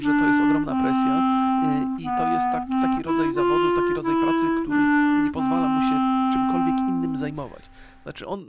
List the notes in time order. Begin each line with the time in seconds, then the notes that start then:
0.00 D4
0.66 C4
2.02 B3
2.66 C4
3.04 E4
3.33 F4
4.00 E4
4.66 D4
5.33 C4